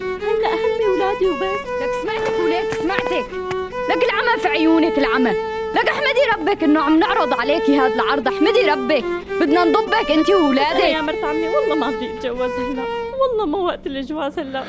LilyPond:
\new Staff \with { instrumentName = "violin" } { \time 4/4 \tempo 4 = 146 fis'8 gis'8 a'4 b'4 cis''4 | b'4 a'2 b'4 | fis'4 b'4 a'2~ | a'1 |
gis'8 ais'8 b'4 a'2 | g'2 f'8 g'8 a'4 | d''2 c''8 ais'8 a'4~ | a'2 b'4 ais'4 | }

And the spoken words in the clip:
هلا همي أولادي وبس. لك سمعتك وليك سمعتك. لك العمى في عيونك العمى. لك احمدي ربك إنه عم نعرض عليكي هذا العرض احمدي ربك. بدنا نضبك انت أنا يا مرت عمي والله ما بدي أتجوز هلأ. والله ما وقت الجواز هلأ.